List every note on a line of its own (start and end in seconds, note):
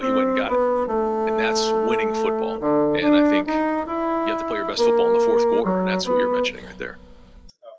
0.00 0.43 C4
0.47 0.87 B3
0.87 2.59 A3
2.60 3.00 D3
3.00 3.43 D4
3.46 3.86 D#4
3.86 4.72 E4
4.77 5.63 A#3
5.64 6.04 F#3
6.04 6.47 B3